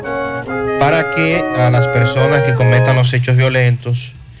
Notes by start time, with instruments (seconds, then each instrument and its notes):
0.00 tuba A#3, trombone C#4, horn C#5, trumpet F#5
0.44 tuba C4, horn G#4, trombone G#4, trumpet F5
0.66 trumpet D#5
0.88 tuba C#4, trumpet F5
1.10 horn C#5
1.30 tuba D#4, trombone F#4, trumpet D#5
1.51 horn C5
1.70 tuba C#4, trombone G#4, horn C#5, trumpet F5
1.96 tuba C4
2.16 tuba A#3, trombone A#4, trumpet G5
2.57 tuba G#3, trombone D#4, horn C5, trumpet G#5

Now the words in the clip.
para que a las personas que cometan los hechos violentos